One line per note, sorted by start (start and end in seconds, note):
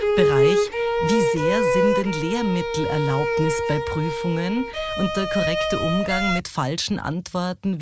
0.00 0.67 G#4
0.71 1.36 A#4
1.36 2.03 B4
2.04 4.73 A#4
4.73 6.08 D#5
6.08 6.40 F5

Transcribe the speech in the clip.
Bereich, wie sehr sind denn Lehrmittelerlaubnis bei Prüfungen und der korrekte Umgang mit falschen Antworten?